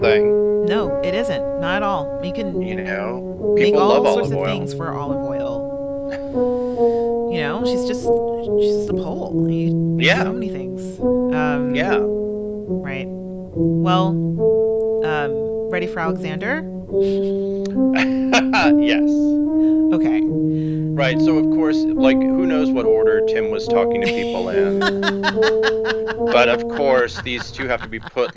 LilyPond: \new Staff \with { instrumentName = "tuba" } { \time 4/4 \tempo 4 = 71 gis4 cis'2 fis4 | gis4 cis4 cis'4. b8 | ais4 b8 ais8 gis8 fis8 e4 | fis4 b4 gis4 fis4 |
e4 a2 fis4 | g4 c'4 d'4 dis'4 | dis4 dis'4 c'4 a4 | ais4 g4 a4 ais4 | }